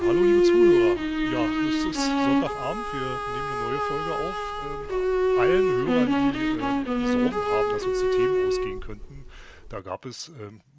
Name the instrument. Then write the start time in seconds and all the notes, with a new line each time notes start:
viola
0.00 F4
0.96 D#4
1.94 C#4
2.45 G#4
4.89 F#4
5.86 B3
6.07 C#4
6.33 D#4
6.59 C#4
6.86 B3
7.31 G#4
7.81 F#4